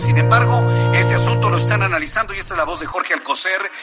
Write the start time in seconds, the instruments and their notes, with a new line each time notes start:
0.00 tuba A#2, horn F3 D4, oboe A#4